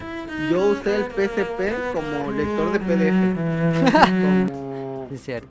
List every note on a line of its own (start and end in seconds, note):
0.00 0.28 E4
0.28 0.56 D#4
0.57 0.85 C#4
0.85 1.10 B3
1.10 1.66 A#3
1.69 1.97 B3
1.97 2.25 A#3
2.25 2.80 G#3
2.80 3.35 F#3
3.35 3.91 E3
3.95 4.48 F#3